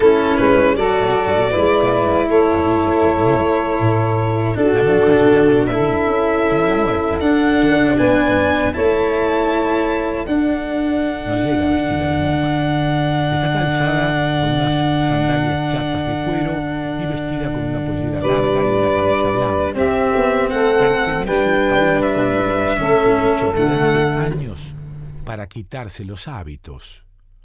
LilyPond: <<
  \new Staff \with { instrumentName = "violin" } { \time 4/4 \tempo 4 = 79 a'8 b'8 d''2 cis''4~ | cis''2 a'4. e''8~ | e''4. fis''4 gis''4 a''8~ | a''4. fis''2~ fis''8~ |
fis''1~ | fis''1 | d''2 e''4 fis''4 | g''4 e''2 fis''4 | }
  \new Staff \with { instrumentName = "saxophone" } { \time 4/4 e'4 a'4 b'4 a'4~ | a'2 fis'4. a'8~ | a'2~ a'8 b'4 cis''8~ | cis''4. a'2~ a'8~ |
a'1~ | a'1 | b'2 g'4 a'4 | b'2 a'2 | }
  \new Staff \with { instrumentName = "cello" } { \time 4/4 cis'4 fis'4 e'2~ | e'2 d'4. e'8~ | e'4. d'2 e'8~ | e'4. d'2~ d'8~ |
d'1~ | d'1~ | d'2 c'2 | d'2 cis'4 a4 | }
  \new Staff \with { instrumentName = "tuba" } { \time 4/4 a8 gis8 fis4 gis4 a4~ | a4 a,4 d'2 | cis'4. d'4 b4 a8~ | a4. d'2 d8~ |
d1~ | d1 | g2 c'8 b8 a4 | g2 a4 d4 | }
>>